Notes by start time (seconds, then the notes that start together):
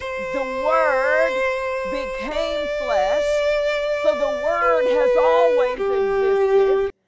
0.00 C5
2.31 D5
4.61 B4
5.77 G4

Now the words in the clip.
The Word became flesh. So the Word has always existed.